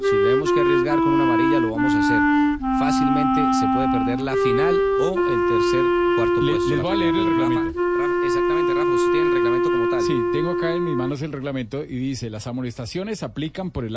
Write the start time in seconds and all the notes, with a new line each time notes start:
0.00 G4
0.43 F4
0.86 E4
1.72 D4
2.58 C4
4.28 G4
5.13 F4
6.85 E4
7.73 F4